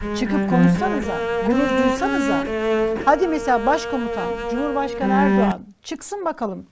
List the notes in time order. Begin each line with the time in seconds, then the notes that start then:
0.01 G#3
0.26 G3
0.50 F3
0.77 G#3
1.02 A#3
1.51 C4
1.99 C#4
2.45 A3
3.02 A#3
5.00 G3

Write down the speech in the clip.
Çıkıp konuşsanıza. Gurur duysanıza. Hadi mesela başkomutan Cumhurbaşkanı Erdoğan çıksın bakalım.